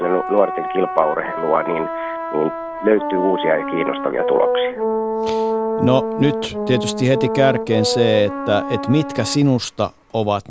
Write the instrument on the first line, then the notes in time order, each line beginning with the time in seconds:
trombone
0.00 F#4
1.18 E4
2.95 D4
3.54 C#4
4.16 B3
4.74 A3
6.49 G#3
7.07 A3
7.66 B3
8.24 C#4